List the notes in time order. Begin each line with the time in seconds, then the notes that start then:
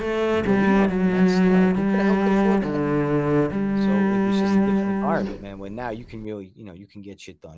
0.00 A3
0.46 G3
0.89 F#3
1.75 G3
2.63 D3
3.51 G3